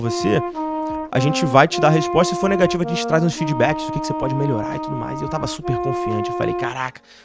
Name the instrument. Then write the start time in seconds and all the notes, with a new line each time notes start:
saxophone
0.00 F4
0.51 D#4
1.09 C4
1.68 F4
2.78 A#3
3.33 D#4
5.59 F4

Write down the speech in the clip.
você, a gente vai te dar a resposta. Se for negativa, a gente traz uns feedbacks, o que, que você pode melhorar e tudo mais. E eu tava super confiante. Eu falei, caraca,